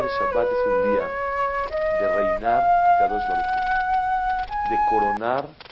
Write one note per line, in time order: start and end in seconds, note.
0.00 0.31 C#5
0.31 0.99 B4
0.99 1.68 C#5
1.69 2.38 D#5
2.43 3.07 F5
3.07 4.45 F#5
4.48 5.17 G#5